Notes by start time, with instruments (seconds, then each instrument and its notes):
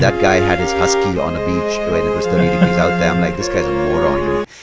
0.00 cello C#4, viola F4, violin G#4 F5
0.57 viola G4, violin A#4
1.14 cello G#3, viola G#4, violin C5 D#5
2.23 cello F3, violin F5
3.35 cello A#3, viola F4, violin C#5
3.90 cello G#3, violin A#4
4.19 violin G#4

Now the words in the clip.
that guy had his husky on a beach when it was 30 degrees out there. I'm like, this guy's a moron, dude.